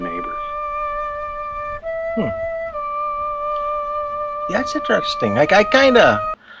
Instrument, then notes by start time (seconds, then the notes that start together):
flute
0.00 D5
1.81 E5
2.72 D5
5.43 D#5